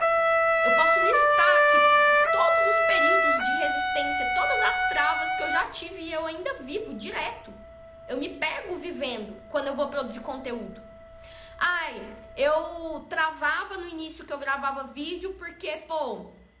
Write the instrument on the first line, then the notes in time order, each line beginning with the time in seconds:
trumpet
0.00 E5
1.12 D5
2.25 E5
3.39 F#5
5.64 E5